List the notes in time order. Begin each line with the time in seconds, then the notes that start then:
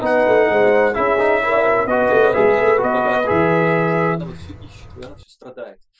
0.00 B3 D#4 B4 F#5
0.27 A3
0.49 G#3 C5
0.94 C#4 E4 G#4 E5
1.18 D#4
1.41 E4 A#4
1.86 B3 F#4 B4 D#5
2.09 A3
2.33 G#3 G#4 E5
2.59 A3
2.77 B3 F#4 D#5
3.26 E3 G#4 E5